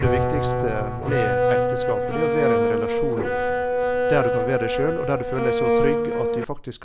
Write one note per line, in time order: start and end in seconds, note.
0.00 1.08 B2
1.08 2.11 B3
2.11 3.18 A#3
3.22 5.36 B3
5.36 6.43 A#3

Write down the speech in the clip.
det viktigste med ekteskapet, det er å være i en relasjon der du kan være deg sjøl, og der du føler deg så trygg at du faktisk